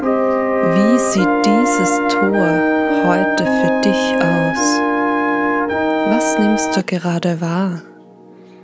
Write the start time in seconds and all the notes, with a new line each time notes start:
0.00 C4 G4 C5 D#5
1.15 D4 F4 A#4 F5
2.29 D#4 G5
2.86 D4
3.42 C4 C5 G#5
4.55 D4 F4 A#4
5.68 D#4 G5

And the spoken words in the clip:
Wie sieht dieses Tor heute für dich aus? Was nimmst du gerade wahr?